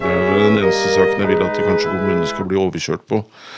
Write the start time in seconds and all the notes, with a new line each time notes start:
0.00 C#4 G#4 E5
0.30 B3
0.60 G3 A#3 A#4 D#5
1.22 G#3 D#4 G#4 B4
1.83 E4